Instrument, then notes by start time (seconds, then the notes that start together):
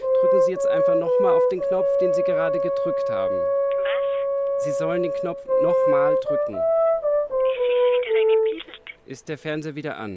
horn
0.00 C5
0.53 C#5
1.03 B4
1.57 C#5
5.47 C5
6.25 D5
6.52 E5
7.02 D5
7.30 C5
7.55 B4
8.06 A4